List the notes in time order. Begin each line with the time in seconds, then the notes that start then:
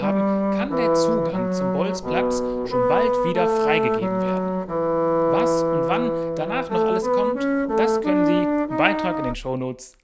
0.00 G3
0.70 E3
1.32 F#3
2.02 B2
2.69 B3
3.33 A3
4.00 F#3
4.67 E3
6.68 A3
7.01 B3
7.34 C#4
7.67 A3
8.03 D4
8.68 D#4